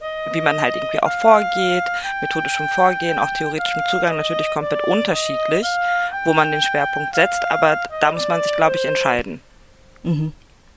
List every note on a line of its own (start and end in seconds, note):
0.00 1.02 D#5
1.04 2.02 F5
2.02 3.55 G5
3.57 4.06 F5
4.06 4.57 D#5
4.59 5.10 D5
5.10 5.61 D#5
5.61 6.10 F5
6.10 7.12 G5
7.12 7.88 F5
7.89 8.14 D#5
8.14 8.64 D5
8.64 9.15 C5